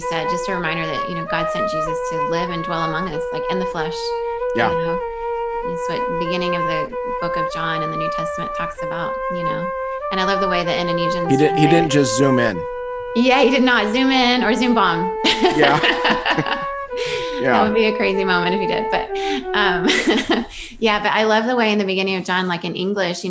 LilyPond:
\new Staff \with { instrumentName = "flute" } { \time 4/4 \tempo 4 = 96 b'4 cis''4 dis''4 b'4 | cis''4 b'4 ais'4 b'4 | ais'4 b'4 c''4 b'8 c''8 | d''2 c''2 |
d''4 c''4 g'4 c''4 | b'2. a'4~ | a'4 b'4 cis''4 b'4~ | b'4 a'4. g'8 fis'4 | }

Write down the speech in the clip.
said, just a reminder that, you know, God sent Jesus to live and dwell among us, like in the flesh. Yeah. You know, it's what beginning of the book of John in the New Testament talks about, you know. And I love the way the Indonesians He did he didn't just zoom in. Yeah, he did not zoom in or zoom bomb. Yeah. yeah. That would be a crazy moment if he did. But um, yeah, but I love the way in the beginning of John, like in English, you